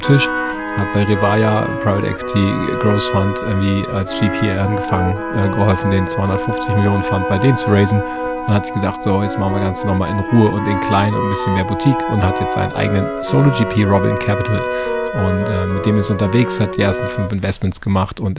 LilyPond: <<
  \new Staff \with { instrumentName = "flute" } { \time 4/4 \tempo 4 = 111 b'2. cis''4 | dis''2.~ dis''8 e''8~ | e''8 fis''4 gis''2 fis''8~ | fis''1~ |
fis''2~ fis''8 gis''4 a''8~ | a''8 b''8 a''8 gis''4 fis''4 e''8~ | e''4. dis''2~ dis''8~ | dis''4 cis''2 dis''4 | }
  \new Staff \with { instrumentName = "oboe" } { \time 4/4 fis'4 gis'2~ gis'8 ais'8 | b'2.~ b'8 gis'8~ | gis'8 b'2.~ b'8~ | b'1~ |
b'2.~ b'8 cis''8~ | cis''8 dis''4 b'2~ b'8~ | b'8 ais'4 b'2~ b'8~ | b'2 ais'4 b'4 | }
  \new Staff \with { instrumentName = "clarinet" } { \time 4/4 dis'2 e'2 | fis'2.~ fis'8 e'8~ | e'8 dis'4 e'2 dis'8~ | dis'1~ |
dis'4 e'8 fis'8 dis'8 e'4.~ | e'8 fis'4 e'4 fis'4 gis'8~ | gis'8 fis'2.~ fis'8 | gis'2 fis'2 | }
  \new Staff \with { instrumentName = "bassoon" } { \time 4/4 b4 gis4 e4 cis4 | b,2.~ b,8 cis'8~ | cis'8 b8 a8 gis8 fis8 e4 b8~ | b1~ |
b4 cis'8 dis'8 b8 e'8 dis'8 cis'8~ | cis'8 b4 e'4 dis'4 cis'8~ | cis'8 fis4 b2 ais8 | gis8 fis8 e4 fis4 b,4 | }
>>